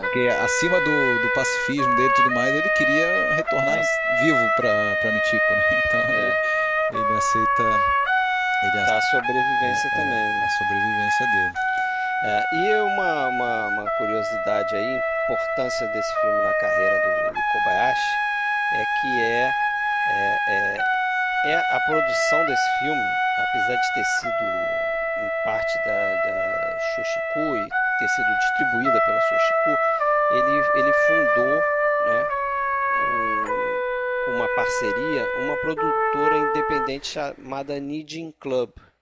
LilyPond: \new Staff \with { instrumentName = "trumpet" } { \time 4/4 \tempo 4 = 52 b'4. cis''8 dis''4 e''4 | dis''2 cis''4 fis''4 | gis''2 fis''2 | e''2 dis''4 gis''4~ |
gis''2 fis''4 e''8 fis''8~ | fis''4 e''2. | fis''4 e''4 d''2 | cis''4 b'2 a'4 | }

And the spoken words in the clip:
Porque acima do, do pacifismo dele e tudo mais, ele queria retornar vivo para Mitico, né? Então é. ele, ele, aceita. Ele tá a sobrevivência é, também, é, né? A sobrevivência dele. É, e uma, uma, uma, curiosidade aí, importância desse filme na carreira do, do Kobayashi, é que é, é, é, é, a produção desse filme, apesar de ter sido em parte da, da Shoshiku e ter sido distribuída pela Sushiku, ele, ele fundou né, um, com uma parceria uma produtora independente chamada Nidin Club,